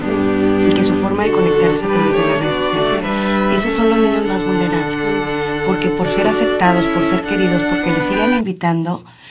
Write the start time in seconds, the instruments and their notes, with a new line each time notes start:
0.00 cello G2, viola B3, violin D4 G4
1.19 cello D3, viola D4, violin F#4 A4
1.79 cello G3, violin G4
1.87 violin B4
2.10 cello A3, violin C#5
2.41 cello B3, violin F#4 D5
2.73 cello A3
3.02 cello G3, violin B4 E5
3.62 cello A3, viola C#4, violin A4
4.24 cello D3, viola D4, violin F#5
6.01 cello D4, viola F#4, violin D5
6.62 cello C#4, viola E4, violin E5
7.21 viola D4, cello D4, violin F#5
7.82 cello B3, violin B4
8.11 violin G5